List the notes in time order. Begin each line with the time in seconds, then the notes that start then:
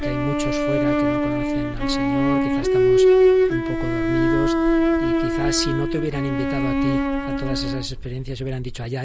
0.00 D4
1.79 C#4
2.62 F#4
3.49 E4
6.12 C#4